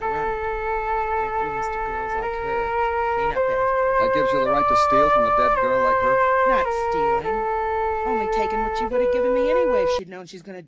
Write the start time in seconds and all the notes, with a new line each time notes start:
0.00 A4
2.21 A#4
3.34 C5
4.45 D5
5.55 C5
6.64 A#4
7.23 A4
8.90 B4